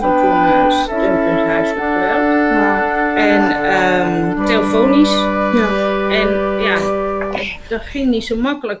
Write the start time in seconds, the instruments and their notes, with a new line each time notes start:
0.00 bassoon B3, clarinet D4, oboe B4, flute G5
0.86 bassoon C#4, clarinet E4, oboe A4, flute E5
1.74 clarinet D4, bassoon D4, flute F#5
3.50 bassoon D3
4.35 bassoon G3, oboe B4, flute D5
5.66 clarinet G4